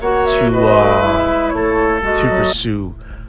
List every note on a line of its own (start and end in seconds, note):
0.00 0.51 A#3
0.00 1.01 F#4
0.00 0.51 C#5
0.00 0.25 F#5
0.25 0.50 E5
0.52 0.76 B3
0.52 1.53 B4
0.52 1.01 D#5
0.76 1.01 A3
1.01 1.52 G#3
1.01 2.02 E4
1.01 1.49 E5
1.49 2.01 A3
1.49 2.00 C#5
1.56 2.53 A4
2.01 2.27 G#3
2.01 2.52 F#4
2.01 2.53 D#5
2.29 2.53 F#3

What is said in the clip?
to uh, to pursue